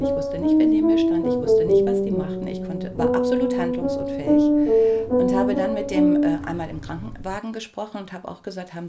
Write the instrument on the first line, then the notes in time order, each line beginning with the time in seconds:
tuba
0.00 C#4
0.41 D#4
0.81 E4
1.23 B3
1.45 A3
1.67 G3
2.10 F#3
2.98 B3
3.81 C#4
4.26 D4
4.66 A3
5.10 B3
5.52 C#4
5.93 D4